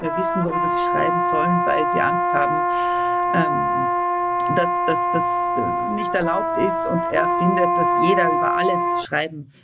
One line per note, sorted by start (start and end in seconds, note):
0.00 0.48 E4
0.48 6.19 F4
6.21 7.15 E4
7.15 9.05 F4